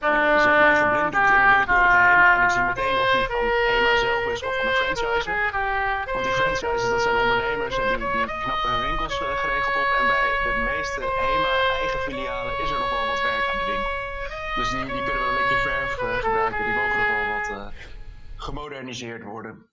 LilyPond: \new Staff \with { instrumentName = "oboe" } { \time 4/4 \tempo 4 = 109 d'2 g'4 f'4~ | f'4 c''4 ais'2 | c''4 ais'8 gis'8 g'4 c''4 | ais'2 c''8 cis''8 dis''4~ |
dis''8 cis''2.~ cis''8 | c''2 cis''2~ | cis''2 dis''4 cis''4~ | cis''4 b'8 a'8 gis'2 | }